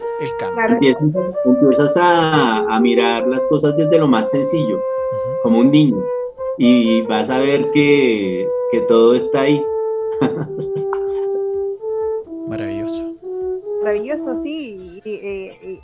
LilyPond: \new Staff \with { instrumentName = "horn" } { \time 4/4 \tempo 4 = 132 ais'2~ ais'8 c''8 d''4~ | d''8 c''8 ais'8 gis'8 g'4 c''4 | d''4 c''2.~ | c''4 b'4 c''8 d''8 c''8 ais'8 |
a'2 b'2 | a'2. g'4~ | g'2 a'4 e'4~ | e'4 fis'4 gis'4 e'4 | }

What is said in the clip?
el cambio. Empiezas, a, mirar las cosas desde lo más sencillo, como un niño, y vas a ver que, todo está ahí. Maravilloso. Maravilloso, sí.